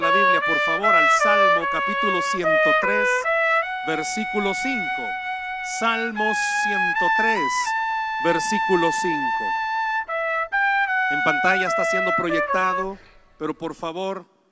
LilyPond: \new Staff \with { instrumentName = "trumpet" } { \time 4/4 \tempo 4 = 149 cis''4 d''4 e''4 d''4 | cis''2 dis''4 b'4 | e''4 fis''2.~ | fis''2.~ fis''16 gis''8.~ |
gis''4~ gis''16 a''4 b''8. a''4~ | a''1~ | a''4 e''4 g''4 fis''4~ | fis''4 e''4. d''8 cis''4 | }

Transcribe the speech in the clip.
la Biblia, por favor, al Salmo capítulo 103, versículo 5. Salmos 103, versículo 5. En pantalla está siendo proyectado, pero por favor